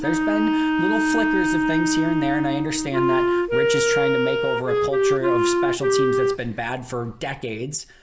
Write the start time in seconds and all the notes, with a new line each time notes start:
0.00 D#4
2.91 F4
3.48 A#4
4.64 G#4
4.90 G4
5.19 F4
5.79 G4